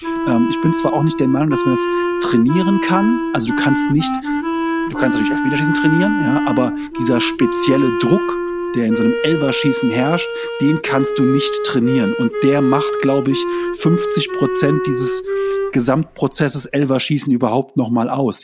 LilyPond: \new Staff \with { instrumentName = "clarinet" } { \time 4/4 \tempo 4 = 122 e'2. f'4~ | f'4 e'2 d'4 | c'8 d'8 e'4 d'2~ | d'2 e'4 f'4~ |
f'2 ais'2~ | ais'2 gis'2 | ais'4 gis'2 f'4 | gis'4 fis'2 g'4 | }